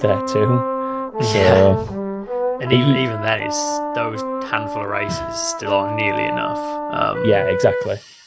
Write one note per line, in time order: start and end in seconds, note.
0.00 1.12 C4
1.12 1.87 A3
1.88 2.25 G3
2.25 2.63 B3
2.64 3.39 E4
3.39 4.12 D4
4.12 4.49 C4
4.49 4.86 D4
4.88 5.62 E4
5.62 7.12 D4
7.13 7.86 B4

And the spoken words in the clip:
there too. So Yeah. And even even then, it's those handful of races still aren't nearly enough. Um, yeah, exactly.